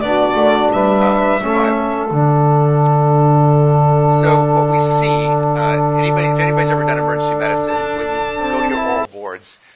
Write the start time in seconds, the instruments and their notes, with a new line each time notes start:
0.00 double bass B3, trombone D4, saxophone F#4, violin D5
0.34 double bass A3
0.72 double bass G3, saxophone B4, violin E5
1.40 double bass A3, trombone C#4, saxophone A4
2.10 double bass D3, trombone D4, violin F#5
7.67 violin A5
7.74 double bass D4
8.38 double bass C4
8.74 trombone E4